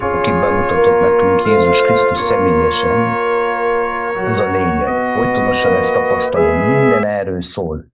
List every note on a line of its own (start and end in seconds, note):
0.00 0.73 C#4
0.00 4.14 F4
0.00 0.72 G#4
0.00 1.44 C#5
0.73 1.44 A#3
0.73 1.46 A#4
1.44 2.16 A3
1.44 2.16 C5
1.44 2.16 F5
2.16 4.16 A#3
2.16 4.87 A#4
2.16 4.86 C#5
4.15 4.87 F#3
4.15 6.32 F#4
4.86 5.59 B3
4.86 7.03 B4
4.86 6.30 D#5
5.63 6.34 A#3
6.33 7.03 G#3
6.33 7.03 G#4
6.33 7.03 E5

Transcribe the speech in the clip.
akit bemutatott nekünk Jézus Krisztus személyesen, ez a lényeg. Folytonosan ezt tapasztalom. Minden erről szól.